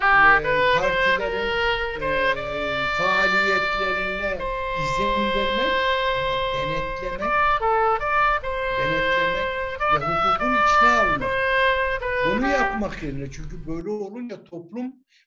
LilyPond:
\new Staff \with { instrumentName = "oboe" } { \time 4/4 \tempo 4 = 150 g'4 b'4 c''4 ais'4~ | ais'4 c''4 d''2~ | d''2. c''4~ | c''1~ |
c''2 d''4 a'4 | d''4 c''2.~ | c''8 d''8 e''4 d''2 | c''2 b'4 g'4 | }